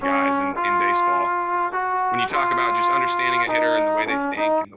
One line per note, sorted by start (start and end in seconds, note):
0.01 0.55 C#4
0.55 1.72 F4
1.72 2.30 F#4
2.33 3.47 F4
3.47 4.05 D#4
4.08 4.37 C#4
4.37 4.65 D#4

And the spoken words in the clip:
guys in, in baseball. When you talk about just understanding a hitter and the way they think and the